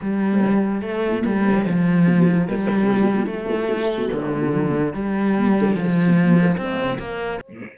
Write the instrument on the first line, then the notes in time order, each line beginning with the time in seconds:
cello
0.01 G3
0.81 A3
1.26 G3
1.66 F3
2.47 G3
3.26 A3
4.12 D3
4.93 G3
5.74 F3
6.57 C4
6.98 A#3